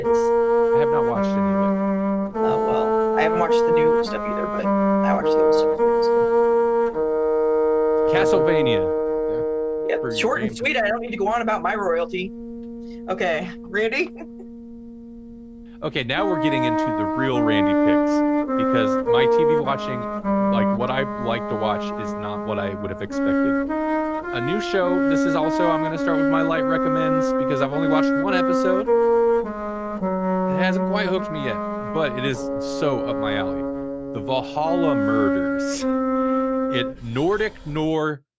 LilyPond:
\new Staff \with { instrumentName = "bassoon" } { \time 4/4 \tempo 4 = 52 ais4 g4 a4 ais8 gis8 | g8 dis8 ais4 dis2~ | dis4 ais2.~ | ais2 dis'4 d'4 |
c'8 ais8 gis8 g8 gis2 | cis'8 dis'8 f'8 cis'8 dis'8 cis'8 c'4 | cis'8 c'8 ais8 gis8 fis4 gis4 | cis2 cis'4 c'4 | }